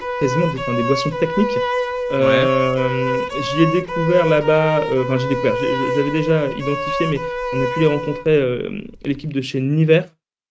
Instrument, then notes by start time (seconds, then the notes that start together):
violin
0.00 B4
0.57 C#5
1.11 B4
2.21 C#5
2.76 B4
3.29 C#5
3.87 B4
4.40 A#4
4.95 B4
6.60 C#5
7.15 B4